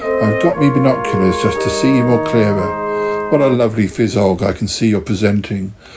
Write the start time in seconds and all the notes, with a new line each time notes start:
0.00 A3 C4 C5 D#5
0.52 A#3 F4 A#4 C#5
1.02 G#3
1.54 G3 D#4
2.06 D#3
2.57 G#3 G#4 C5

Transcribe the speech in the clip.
I've got me binoculars just to see you more clearer. What a lovely physiog I can see you're presenting.